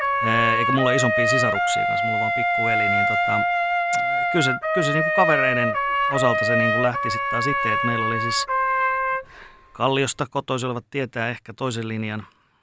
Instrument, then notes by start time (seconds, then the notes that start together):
trumpet
0.00 C#5
0.78 D#5
1.53 F5
4.62 D#5
5.74 C#5
6.13 D#5
6.93 C#5
8.48 C5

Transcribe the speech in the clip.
eikä mulla ole isompia sisaruksia kanssa, mulla on vaan pikkuveli, niin tota, kyllä se, kyllä se niin kuin kavereiden osalta se niin kuin lähti sitten taas itse, että meillä oli siis Kalliosta kotoisin olevat tietää ehkä toisen linjan